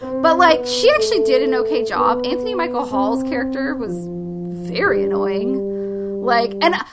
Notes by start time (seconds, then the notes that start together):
0.01 C4
0.48 B3
0.96 A3
1.95 B3
2.90 C4
3.86 F3
4.84 G3